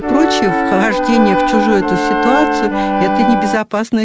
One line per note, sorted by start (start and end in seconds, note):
0.00 0.45 D4
0.00 0.45 F#4
0.00 0.88 A4
0.00 0.90 F#5
0.45 0.87 C#4
0.45 0.90 E4
0.87 1.77 B3
0.87 3.57 D4
0.87 1.77 B4
0.87 1.80 G5
1.79 2.68 A3
1.79 2.70 C5
1.79 2.71 F#5
2.69 3.57 G3
2.69 3.57 B4
2.69 3.57 G5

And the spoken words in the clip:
прочее, вхождение в чужую эту ситуацию, это небезопасная